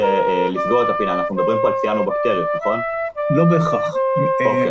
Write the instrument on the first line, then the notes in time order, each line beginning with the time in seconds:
saxophone
0.00 A#4
0.54 D5
1.34 C5
2.07 D5
2.59 E5
3.14 D5
3.92 C5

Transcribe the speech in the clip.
אה, לסגור את הפינה, אנחנו מדברים פה על ציאנו-בקטריות, נכון? לא בהכרח. אה, אוקיי.